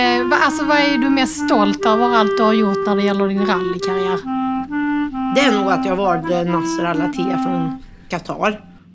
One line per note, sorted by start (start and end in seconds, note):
0.00 0.43 F4
0.43 1.32 D#4
1.34 1.78 D4
1.78 3.33 G4
3.33 3.78 F#4
3.78 4.21 G4
4.21 4.65 C4
4.68 5.09 D4
5.09 5.98 C4
5.99 6.21 B3
6.22 6.30 E4
6.30 6.41 B3
6.45 6.90 E4
6.90 7.12 D4
7.12 7.78 C4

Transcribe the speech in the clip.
eh, alltså, vad är du mest stolt över allt du har gjort när det gäller din rallykarriär? Det är nog att jag valde Nasser Al-Attiyah från Qatar.